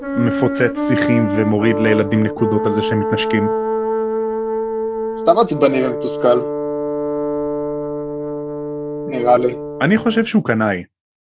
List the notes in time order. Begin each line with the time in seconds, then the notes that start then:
0.00 C#4
0.74 D4
1.57 D3
2.35 A3
5.49 D3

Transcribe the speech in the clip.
מפוצץ שיחים ומוריד לילדים נקודות על זה שהם מתנשקים? סתם עצבני ומתוסכל. נראה לי. אני חושב שהוא קנאי.